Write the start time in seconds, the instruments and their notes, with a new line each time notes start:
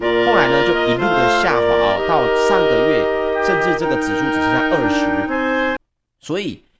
0.00 bassoon A#2, clarinet F4 D5, oboe A#4
0.47 bassoon A#3
0.74 clarinet D#5
0.97 bassoon A3, oboe C5, clarinet F5
1.46 bassoon A#3, oboe A#4, clarinet D5
1.95 bassoon D#3, clarinet G4 D#5
3.33 oboe G4
3.79 clarinet D#4 G5, oboe A#4
4.32 bassoon D#4
4.78 bassoon D4
5.27 bassoon C4, oboe C5, clarinet G#5